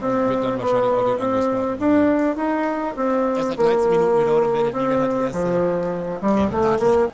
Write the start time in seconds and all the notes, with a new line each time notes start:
0.00 C4
0.61 B3
1.18 C4
1.79 D4
2.36 D#4
2.95 C4
3.57 A#3
4.72 C4
5.32 F3
6.21 G3
6.51 A3
6.79 A#3